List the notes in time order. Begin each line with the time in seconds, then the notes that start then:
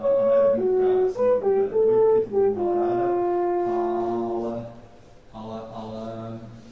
0.00 C#5
0.57 F#4
1.15 B4
1.42 G4
1.71 A4
2.31 G4
2.55 F4